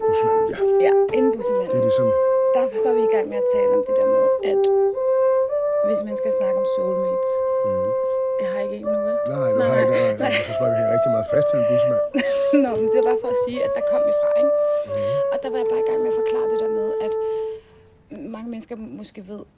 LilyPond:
\new Staff \with { instrumentName = "horn" } { \time 4/4 \tempo 4 = 109 a'4 g'4 a'8 b'8 c''4~ | c''4 a'4 b'4 c''4 | g'4 c''4 d''4 c''4~ | c''1 |
d''4 c''4. d''8 e''4~ | e''8 d''4. cis''4 a'4 | b'8 cis''8 d''2 cis''4 | a'1 | }